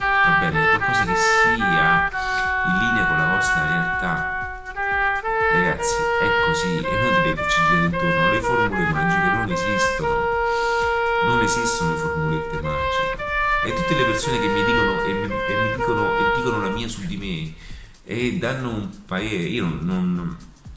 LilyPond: \new Staff \with { instrumentName = "oboe" } { \time 4/4 \tempo 4 = 114 g'4 a'8 g'8 a'4 g'4 | fis'1~ | fis'4 g'4 a'4 ais'4~ | ais'4 c''4 d''4 c''4 |
ais'8 gis'8 g'4 c''4 ais'4~ | ais'1 | c''4 d''4 c''4 ais'4~ | ais'4 c''4 ais'2 | }